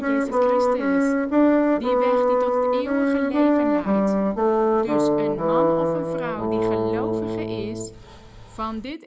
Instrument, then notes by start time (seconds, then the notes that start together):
bassoon
0.00 C#4
0.31 B3
0.77 C#4
1.30 D4
1.82 B3
2.83 C#4
3.32 D4
3.84 G3
4.35 A3
4.85 D3
5.36 E3
6.36 A2